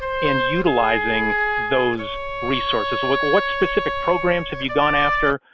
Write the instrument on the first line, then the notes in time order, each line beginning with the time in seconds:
oboe
0.00 C5
0.65 G#4
1.98 C#5
4.68 D5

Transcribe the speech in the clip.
and utilizing those resources? So what specific programs have you gone after?